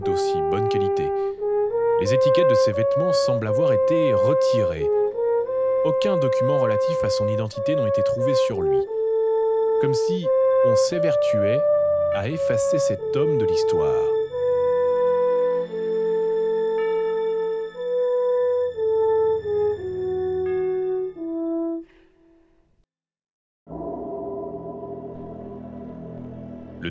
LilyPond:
\new Staff \with { instrumentName = "horn" } { \time 4/4 \tempo 4 = 88 g'2 gis'8 ais'8 c''4 | cis''4 c''2 gis'8 ais'8 | c''2. cis''4 | c''8 g'8 a'2 c''4 |
d''2 cis''4 a'4~ | a'4 b'2 a'4~ | a'2 b'4. a'8~ | a'8 gis'8 fis'2 e'4 | }